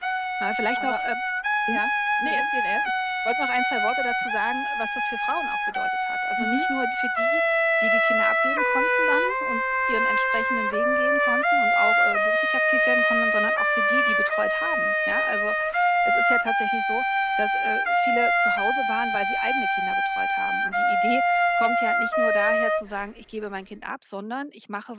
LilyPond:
\new Staff \with { instrumentName = "trumpet" } { \time 4/4 \tempo 4 = 84 fis''2 gis''2 | fis''2 gis''2 | fis''2 e''2 | b'4 c''2 d''4 |
f''4 dis''2 d''4 | dis''2 f''4 g''4~ | g''4 f''4 g''2~ | g''4 f''2 dis''4 | }